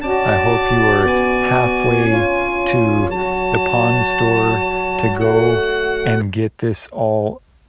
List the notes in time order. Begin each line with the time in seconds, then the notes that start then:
0.00 C#4 F#4 D5 A5
1.03 B3 G#5
2.05 C#4 F4 C#5
3.09 F#3 F#4 A5
5.20 A3 F#5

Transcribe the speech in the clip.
I hope you are halfway to the pond store to go and get this all